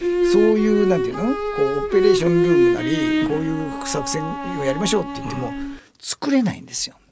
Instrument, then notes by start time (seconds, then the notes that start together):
viola
0.01 F4
0.55 F#4
1.13 G#4
1.91 F#4
2.22 F4
2.77 D#4
3.28 C#4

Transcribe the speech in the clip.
そういうなんていうの？こうオペレーションルームなりこういう作戦をやりましょうって言っても作れないんですよ